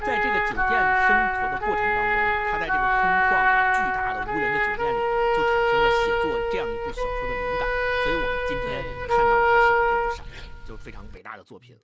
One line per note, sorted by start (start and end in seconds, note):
0.00 0.54 G#4
0.56 1.60 F#4
1.60 2.67 G#4
2.67 4.26 F#4
4.26 4.77 G#4
4.77 6.92 A#4
6.96 9.08 B4
9.08 10.15 A#4